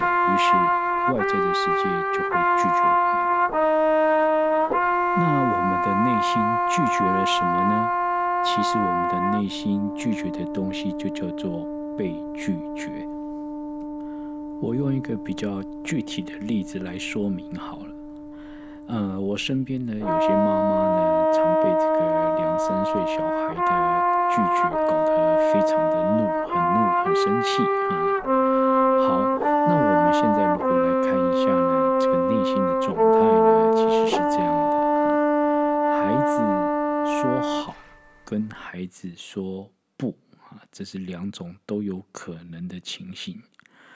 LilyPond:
\new Staff \with { instrumentName = "trombone" } { \time 4/4 \tempo 4 = 51 f'4 g'4 f'4 dis'4 | f'1 | d'1~ | d'1~ |
d'4 dis'2. | f'4 dis'4. f'8 g'4 | c'4 d'4 c'2 | a4 d'2. | }